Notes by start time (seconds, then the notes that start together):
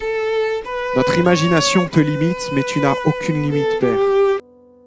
0.00 A4
0.64 B4
1.24 C#5
1.91 B4
3.50 A4
3.81 G4